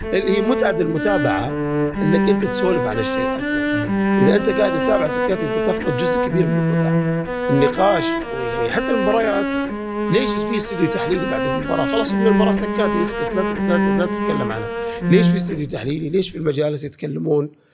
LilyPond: \new Staff \with { instrumentName = "cello" } { \time 4/4 \tempo 4 = 124 a2 d'4 d4 | g4 b4 c'4 d'4 | g4 c'4. b8 a4 | b4 e2 b4 |
e'4 ais4 c'4 cis'4 | gis2 ais4 c'4 | cis'4 g4 gis4 ais8 gis8 | g4 gis4 ais4 f4 | }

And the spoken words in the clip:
اللي هي متعة المتابعة إنك أنت تسولف عن الشيء أصلا. إذا أنت قاعد تتابع سكات أنت تفقد جزء كبير من المتعة. النقاش ويعني حتى المباريات ليش في استوديو تحليلي بعد المباراة؟ خلاص شفنا المباراة سكات اسكت لا لا تتكلم عنها. ليش في استوديو تحليلي؟ ليش في المجالس يتكلمون؟